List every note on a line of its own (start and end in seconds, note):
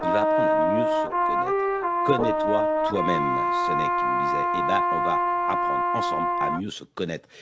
0.00 1.10 D#4
1.11 1.46 F4
1.46 1.82 G4
1.82 2.19 F4
2.21 2.94 D#4
2.94 6.60 F4